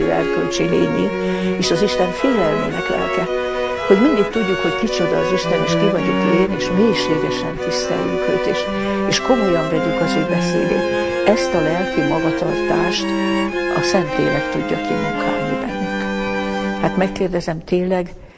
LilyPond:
<<
  \new Staff \with { instrumentName = "violin" } { \time 4/4 \tempo 4 = 111 cis''2. dis''4 | e''4 fis''8 e''8 dis''4 e''4 | fis''4 d''8 cis''8 d''4 cis''4 | b'2 d''2~ |
d''4 e''4 f''4 gis''4~ | gis''4 g''2 gis''4 | ais''4 gis''4 g''4 f''4~ | f''4 g''2. | }
  \new Staff \with { instrumentName = "violin" } { \time 4/4 gis'4 ais'2 b'4~ | b'4 cis''4 b'2 | cis''4 b'2 ais'4 | fis'2 b'2~ |
b'4 c''2.~ | c''1 | cis''4 c''2~ c''8 b'8 | c''4 b'2. | }
  \new Staff \with { instrumentName = "viola" } { \time 4/4 f'2 fis'2 | gis'4 fis'2 gis'4 | fis'2 g'8 e'8 cis'8 d'16 e'16 | d'2 fis'2 |
g'2 c'4 f'4~ | f'2 e'4 f'4 | e'4 f'4 dis'2 | d'8 c'8 d'2. | }
  \new Staff \with { instrumentName = "cello" } { \time 4/4 cis'4 ais4 fis4 b4 | ais8 gis8 ais4 b4 ais8 gis8 | ais4 b4 e4 fis4 | b,2 b8 c'8 b4 |
g4 c'4 gis8 g8 f8 g8 | gis8 ais8 c'4. ais8 gis4 | g4 f'4 c'8 ais8 gis4~ | gis4 g2. | }
>>